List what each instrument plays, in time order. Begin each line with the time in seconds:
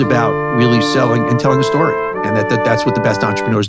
0.00 tuba D3, trombone F4, horn A4, trumpet D5
0.73 tuba D4
1.41 tuba A3, trombone E4, trumpet C5
2.11 tuba F#3, trombone D4, trumpet D5
2.85 tuba G3, horn G4, trumpet B4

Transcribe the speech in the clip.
about really selling and telling a story, and that, that that's what the best entrepreneurs